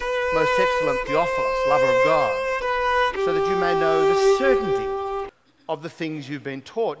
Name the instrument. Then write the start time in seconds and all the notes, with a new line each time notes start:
violin
0.00 B4
1.06 C5
2.61 B4
3.15 G4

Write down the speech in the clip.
most excellent Theophilus, lover of God, so that you may know the certainty of the things you've been taught.